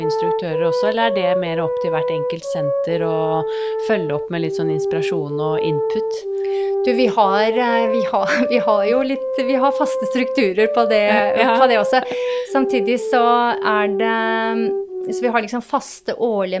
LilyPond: \new Staff \with { instrumentName = "horn" } { \time 4/4 \tempo 4 = 125 a'4 b'4 cis''4 b'4~ | b'4 cis''4 a'2~ | a'4 g'2 a'4~ | a'4 g'2 a'4 |
c''4 d''2 c''4~ | c''2 d''4 c''4~ | c''4 b'4 g'4 a'4 | g'4. fis'8 g'4 fis'4 | }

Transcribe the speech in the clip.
instruktører også, eller er det mer opp til hvert enkelt senter å følge opp med litt sånn inspirasjon og input? Du, vi har, vi har, vi har jo litt Vi har faste strukturer på det, ja. på det også. Samtidig så er det så vi har liksom faste årlige